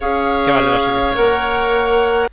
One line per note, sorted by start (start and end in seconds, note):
0.00 1.16 C#4
0.00 1.14 G#4
0.00 2.28 C#5
0.00 1.15 F5
1.14 2.28 A#3
1.14 2.28 A#4
1.14 2.28 F#5